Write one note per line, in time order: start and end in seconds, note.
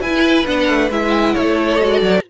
0.00 0.44 E4
0.00 0.46 E4
0.00 1.35 B4
0.00 0.45 G#5
0.46 0.69 B3
0.46 0.90 D4
0.46 0.90 F#5
0.69 0.89 A3
0.89 1.34 G#3
0.89 1.80 E4
0.89 1.34 E5
1.34 1.81 A3
1.34 2.20 A4
1.34 2.00 C#5
1.80 2.01 G#3
1.80 2.20 F#4
2.01 2.20 F#3
2.01 2.20 D5